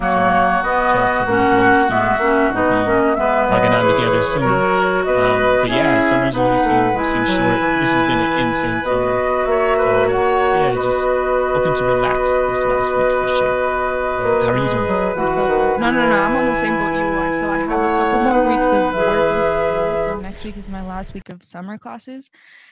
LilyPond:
<<
  \new Staff \with { instrumentName = "flute" } { \time 4/4 \tempo 4 = 95 cis''4 dis''4 fis''4 e''4 | dis''4 e''8 dis''8 cis''2 | dis''4 e''4 fis''4 gis''4~ | gis''2 dis''4 e''4 |
fis''4 dis''2.~ | dis''1 | fis''4 gis''2. | fis''2 e''2 | }
  \new Staff \with { instrumentName = "oboe" } { \time 4/4 fis'1~ | fis'4 b'2 ais'4 | b'4 gis'4 b'2~ | b'2. cis''8 b'8 |
cis''4 b'2.~ | b'1~ | b'1 | cis''4 b'2. | }
  \new Staff \with { instrumentName = "clarinet" } { \time 4/4 ais4 b4 cis'4 b8 cis'8 | dis'8 cis'8 b4 gis'4 fis'4~ | fis'4 e'4 dis'4 e'4~ | e'2 fis'2~ |
fis'1~ | fis'2. gis'4 | fis'4 e'2.~ | e'4 dis'4 gis'2 | }
  \new Staff \with { instrumentName = "bassoon" } { \time 4/4 fis4 b4 ais4 gis8 ais8 | b8 ais8 gis8 fis8 e4 fis4 | b4 cis'4 b8 a8 gis8 fis8 | e2 b4 ais4~ |
ais4 b2.~ | b2~ b8 ais8 gis8 fis8 | e8 dis8 e2. | a4 b4 e2 | }
>>